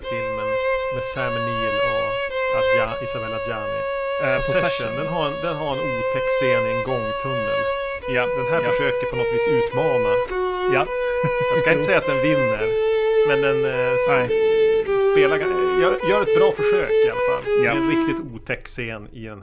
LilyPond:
\new Staff \with { instrumentName = "violin" } { \time 4/4 \tempo 4 = 105 c''2 cis''2 | c''4 cis''2.~ | cis''2 c''2 | cis''2 b'2 |
ais'4 b'4 fis'4 b'4~ | b'4 c''4 a'2 | b'4 a'4 g'4 fis'4 | b'8 a'8 gis'8 a'8 b'8 gis'8 e'4 | }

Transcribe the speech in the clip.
filmen med Sam Neill och Adja, Isabella Adjani. Uh, Possession, Possession. Den, har en, den har en otäck scen i en gångtunnel. Ja, den här ja. försöker på något vis utmana. Ja. Jag ska inte säga att den vinner. Men den eh, spelar, gör, gör ett bra försök i alla fall. Ja. Det är en riktigt otäck scen i den